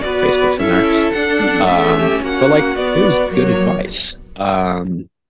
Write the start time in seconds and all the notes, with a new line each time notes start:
0.00 B3 F#4 B4 D5
0.57 C#4 E4 A4 E5
1.12 D4 F#5
1.64 A3 C#4 E5
1.97 G4
2.22 A#3 F#4 F#5
2.75 B3 D5
3.30 F#3 A#3 C#5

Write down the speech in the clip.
know Facebook's in there. Mm-hmm. Um, but like it was good advice. Um,